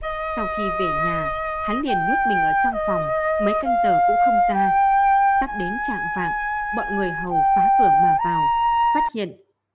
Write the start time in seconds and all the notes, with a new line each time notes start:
0.01 D#5
1.86 G5
2.72 D#5
3.63 F5
4.53 G5
5.45 G#5
7.29 G5
8.18 A#5